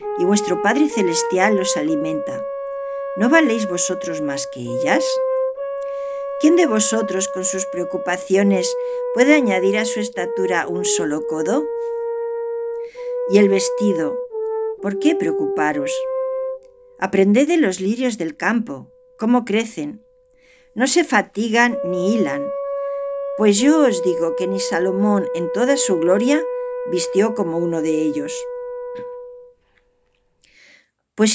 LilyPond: \new Staff \with { instrumentName = "horn" } { \time 4/4 \tempo 4 = 65 gis'4 ais'8 c''8 cis''2~ | cis''4 c''4 cis''2~ | cis''4 b'2 ais'8 gis'8 | ais'2 b'4. a'8 |
g'4 c''4 b'2~ | b'2.~ b'8 cis''8~ | cis''4. b'2~ b'8~ | b'1 | }